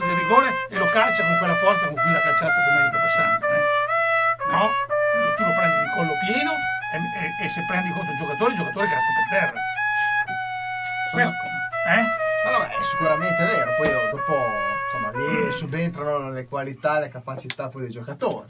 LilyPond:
\new Staff \with { instrumentName = "trumpet" } { \time 4/4 \tempo 4 = 123 c''4. d''8 e''4 d''4 | e''4 f''4 e''4 d''4 | e''4 cis''4 d''4 e''4 | fis''2 gis''2~ |
gis''2 a''4 gis''8 fis''8 | gis''4 fis''2. | e''4 dis''4 cis''4 e''4 | dis''4 cis''2 b'4 | }